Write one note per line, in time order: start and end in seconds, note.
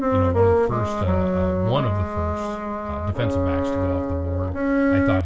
0.00 0.33 C4
0.33 0.68 A#3
0.70 1.05 G#3
1.06 1.73 F#3
1.73 3.13 G#3
3.13 4.53 C#3
4.53 5.21 C#4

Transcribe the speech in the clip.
you know, one of the first, uh, uh, one of the first uh, defensive backs to go off the board. I thought